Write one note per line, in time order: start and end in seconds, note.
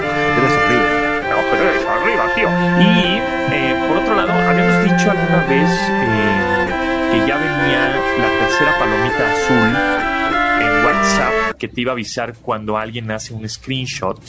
0.00 0.61 D3
0.00 1.21 A4
0.00 1.21 D5
0.00 1.22 F5
0.61 1.21 D4
1.21 1.84 E4
1.21 1.82 G4
1.21 7.57 C5
1.21 1.82 G5
1.82 3.04 F4
1.82 2.44 F4
1.82 3.03 A5
2.44 3.04 F3
3.03 4.26 C4
3.03 4.26 E4
3.03 4.24 G5
4.26 5.14 F3
4.26 4.86 A4
4.26 4.86 F5
4.86 6.06 G4
4.86 5.47 G5
5.14 5.44 E3
5.46 5.76 F3
5.46 6.68 A5
5.78 6.06 G3
6.06 6.34 A3
6.06 6.67 F4
6.34 6.65 B3
6.68 7.30 C4
6.68 7.29 E4
6.68 8.50 G5
7.29 7.91 D4
7.29 7.89 F4
7.58 7.88 B4
7.90 8.51 E4
7.90 8.51 G4
7.90 9.12 C5
8.51 8.79 F4
8.51 9.72 A5
8.79 9.09 E4
8.79 9.09 G4
9.09 9.39 D4
9.09 9.70 A4
9.09 10.00 F5
9.39 9.70 C4
9.70 10.01 B3
9.70 10.00 D4
9.70 10.32 G5
10.00 10.33 C#4
10.00 10.31 E4
10.00 10.61 E5
10.32 10.91 D4
10.32 10.60 F4
10.32 10.90 F5
10.60 10.91 A4
10.60 11.22 D5
10.90 11.21 G3
10.90 11.23 A#4
10.90 11.51 E5
11.22 11.52 A3
11.22 11.52 A4
11.22 11.52 C#5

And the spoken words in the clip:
Ajedrez arriba. Ajedrez arriba, tío. Y eh, por otro lado, habíamos dicho alguna vez eh, que ya venía la tercera palomita azul en WhatsApp que te iba a avisar cuando alguien hace un screenshot